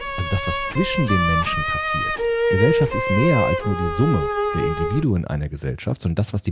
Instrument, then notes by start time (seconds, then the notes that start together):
viola
0.00 C#5
0.74 C5
1.07 D5
1.45 D#5
2.18 A#4
2.90 C5
3.60 G#4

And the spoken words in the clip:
Also das, was zwischen den Menschen passiert. Gesellschaft ist mehr als nur die Summe der Individuen einer Gesellschaft, sondern das, was die